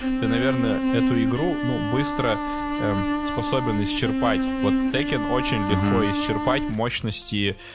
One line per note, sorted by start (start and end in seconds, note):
0.00 1.34 C4
1.35 4.01 D4
4.01 4.91 C4
4.93 6.72 D4